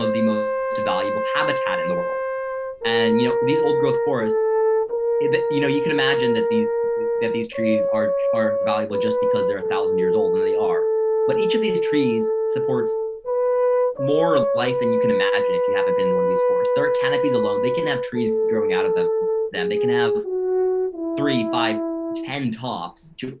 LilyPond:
\new Staff \with { instrumentName = "horn" } { \time 4/4 \tempo 4 = 86 c''1 | ais'2 a'4 ais'4~ | ais'2~ ais'8. cis''4~ cis''16~ | cis''8. b'4 a'2~ a'16~ |
a'2. b'4 | cis''4 b'2.~ | b'2 a'2 | gis'4 fis'4 e'2 | }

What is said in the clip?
of the most valuable habitat in the world. And you know, these old growth forests, it, you know, you can imagine that these that these trees are are valuable just because they're a thousand years old, and they are. But each of these trees supports more life than you can imagine if you haven't been in one of these forests. Their canopies alone, they can have trees growing out of them. them. They can have three, five, ten tops to,